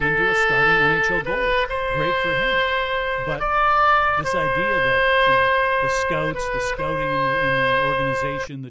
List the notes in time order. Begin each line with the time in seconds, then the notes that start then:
0.00 A4
1.24 B4
1.69 C5
3.39 D5
4.24 C5
6.34 B4
6.77 C5